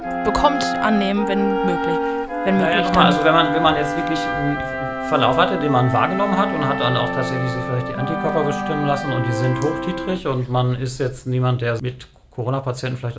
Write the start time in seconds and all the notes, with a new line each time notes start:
0.00 F3 C4 G#4 F5
1.14 A#3 C#4 A#4 G5
2.26 B3 D4 G#4 F5
2.82 G4
4.53 C4 E5
5.08 B3
5.66 A3 A4
6.23 G3
6.79 F3 D5
7.92 G3 B3 G4
9.05 C3 E4 C5